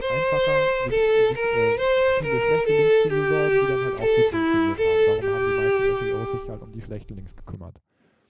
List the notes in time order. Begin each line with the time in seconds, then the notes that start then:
0.00 C5
0.90 A4
1.35 A#4
1.77 C5
2.23 A#4
2.65 A4
3.09 G4
4.00 A4
4.32 E4
4.77 A4
5.21 G4